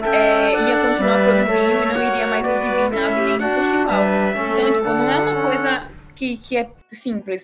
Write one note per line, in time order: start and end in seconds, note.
0.00 0.53 C#4
0.00 0.97 A4
0.00 0.48 E5
0.00 0.52 G5
0.50 0.98 D4
0.50 1.46 D5
0.50 1.01 F#5
0.98 1.46 G3
0.98 1.48 B4
0.98 1.94 E5
1.46 1.94 A3
1.46 1.96 A4
1.46 2.43 C#5
1.94 2.44 A#3
1.94 2.92 F#4
1.94 2.42 F#5
2.42 2.93 B3
2.42 2.90 B4
2.42 2.90 D5
2.90 3.39 C#4
2.90 3.39 E4
2.90 3.14 A4
2.90 3.39 E5
3.16 3.40 G4
3.39 4.32 D4
3.39 3.87 D4
3.39 3.88 F#4
3.39 3.87 F#5
3.88 4.36 G3
3.88 4.36 B4
3.88 4.84 E5
4.32 4.84 A3
4.32 4.80 C#4
4.32 5.80 A4
4.83 5.81 D3
4.83 5.31 D4
4.83 5.80 F#5
5.33 5.81 C#4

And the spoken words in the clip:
é, ia continuar produzindo e não iria mais exibir nada em nenhum festival. Então, tipo, não é uma coisa que, que é simples.